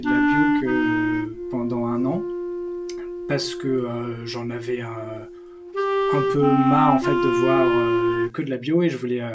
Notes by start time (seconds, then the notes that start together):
0.03 D4
0.64 D#4
1.27 F4
5.74 G4
6.39 C4
7.01 F4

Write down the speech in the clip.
de la bio que pendant un an, parce que euh, j'en avais un, un, peu marre en fait de voir euh, que de la bio, et je voulais